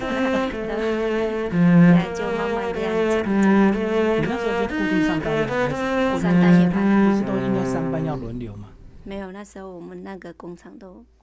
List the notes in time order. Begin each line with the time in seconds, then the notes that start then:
0.00 C4
0.51 A3
1.51 F3
2.00 A#3
2.75 A3
3.24 G3
3.73 A3
4.25 A#3
4.69 D#4
5.23 A3
5.48 B3
5.70 C4
6.21 F3
6.72 G3
7.21 C3